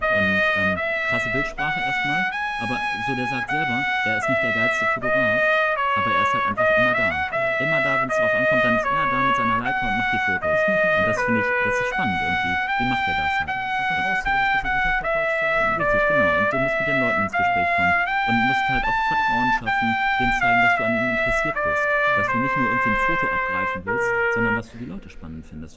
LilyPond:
\new Staff \with { instrumentName = "trumpet" } { \time 4/4 \tempo 4 = 78 dis''4 e''4 fis''4 gis''4~ | gis''8 fis''4 e''4 dis''4 cis''8~ | cis''8 dis''8 e''16 fis''16 e''4 dis''4 cis''8~ | cis''8 fis''4 dis''4 b'4 fis''8~ |
fis''8 g''4 fis''4 g''8 fis''8 e''8~ | e''8 d''4 e''4 f''4 g''8~ | g''8 a''4 g''4 f''8 e''4 | d''4 c''2 ais'4 | }